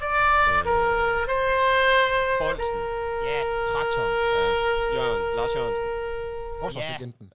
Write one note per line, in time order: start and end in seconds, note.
0.00 0.64 D5
0.65 1.27 A#4
1.27 2.54 C5
2.58 6.72 A#4